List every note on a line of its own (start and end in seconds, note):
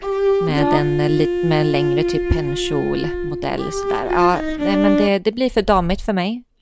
0.01 0.52 G4
0.54 3.57 F4
3.57 4.06 G4
4.06 4.31 F4
4.33 4.59 D#4
4.59 5.08 D4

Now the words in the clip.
Med, Ja. en, eh, med en längre typ pennkjol-modell sådär. Ja, men det, det blir för damigt för mig.